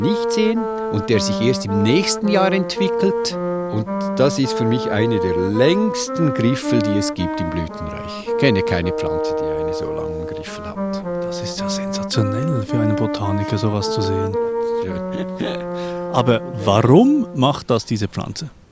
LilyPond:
\new Staff \with { instrumentName = "bassoon" } { \time 4/4 \tempo 4 = 109 ais4 a4 g4 a4 | f4 ais4 f4 g4 | a4 ais4 b4 c'4 | d'4 dis'4 gis4 ais4 |
dis2. gis8 g8 | f4 g4 c'4 d'4 | dis'4 a4 ais4 fis4 | f1 | }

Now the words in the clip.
nicht sehen und der sich erst im nächsten Jahr entwickelt. Und das ist für mich eine der längsten Griffel, die es gibt im Blütenreich. Ich kenne keine Pflanze, die einen so langen Griffel hat. Das ist ja sensationell für einen Botaniker, sowas zu sehen. Ja, schön. Aber warum macht das diese Pflanze?